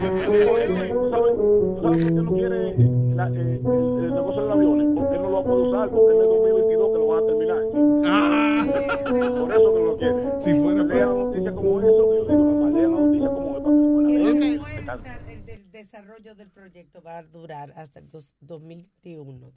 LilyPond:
\new Staff \with { instrumentName = "tuba" } { \time 4/4 \tempo 4 = 132 fis8 gis8 ais8 fis8 b8 ais8 gis8 fis8 | e4 fis4 b,2 | b4 cis'4 d'4 cis'4 | b4 a2.~ |
a4 d'2 cis'4 | b4 a4 b8 cis'8 d'4 | b4 fis8 g8 a4 d'4 | e'8 d'8 cis'4 d'2 | }